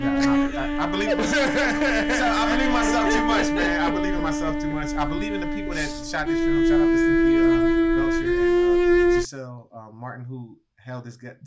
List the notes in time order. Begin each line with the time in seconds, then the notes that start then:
0.00 C#4
0.51 D4
6.25 E4
8.25 F4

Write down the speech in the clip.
yeah, I, I, I believe myself. so I believe myself too much, man. I believe in myself too much. I believe in the people that shot this film. Shout out to Cynthia um, Belcher and uh, Giselle um, Martin who held this get